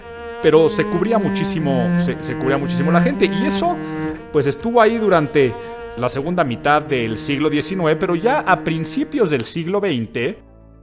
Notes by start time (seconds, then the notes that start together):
0.00 A#3
0.54 G#3
1.04 G3
1.59 F3
2.12 D#3
2.60 F3
3.11 G3
3.63 D#3
4.16 A#3
6.25 D#3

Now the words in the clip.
Pero se cubría muchísimo, se, cubría muchísimo la gente. Y eso, pues estuvo ahí durante la segunda mitad del siglo XIX, pero ya a principios del siglo XX